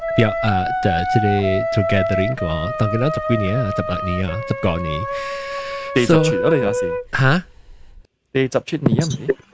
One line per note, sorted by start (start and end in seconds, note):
0.00 0.47 E5
0.47 1.41 F#5
1.41 2.35 E5
2.36 4.24 D#5
4.26 6.11 C#5
6.11 7.04 B4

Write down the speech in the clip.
表啊的这个 做 gathering 嘅话，当然啦，十几年啊，十八年啊，十九年。第十出我哋有时吓，第十出年啊唔知，